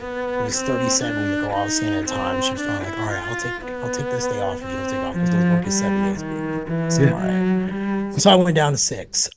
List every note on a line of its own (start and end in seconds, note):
0.00 0.51 B3
0.53 0.99 C4
0.99 1.51 D4
1.53 2.04 D#4
2.05 2.56 C4
2.56 2.82 D4
2.84 3.09 E4
3.09 3.61 F4
3.61 4.61 B3
4.61 5.12 C4
5.13 5.64 F3
5.64 6.15 G3
6.15 6.66 D#3
6.68 7.16 E3
7.16 7.67 F#3
7.70 8.21 G3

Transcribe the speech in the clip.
it was 37 when the girl I was seeing at the time. She was finally like, all right, I'll take I'll take this day off if you'll take off because I was working seven days a week. So yeah. all right. And so I went down to six.